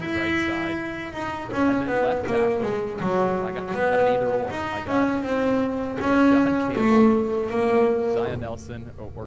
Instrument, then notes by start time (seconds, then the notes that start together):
double bass
0.00 E4
1.12 D#4
1.52 C#4
1.87 B3
2.26 A#3
2.62 G#3
3.00 F#3
3.74 B3
4.50 D#4
4.87 C#4
5.23 C4
5.99 C#4
6.75 A3
7.50 A#3